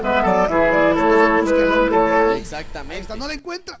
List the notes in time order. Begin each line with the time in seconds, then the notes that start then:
0.00 G#3 B3 B4 E5
0.23 F#3 A4 D5
0.47 E3 E4 G#4 E5
0.71 D5
0.95 A3 A4 C#5
1.43 G#3 B4
1.89 A3 A4 C#5